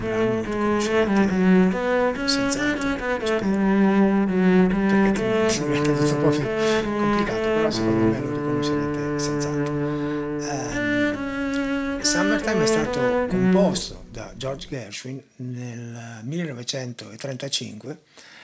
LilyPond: \new Staff \with { instrumentName = "cello" } { \time 4/4 \tempo 4 = 140 a4 gis4 a8 g8 fis4 | b4 cis'4 d'8 cis'8 b8 a8 | g2 fis4 g4 | a4 d2 a4 |
gis4 a4 a,4 d4~ | d1~ | d4 d'4 cis'2 | d'4 a4 b4 fis4 | }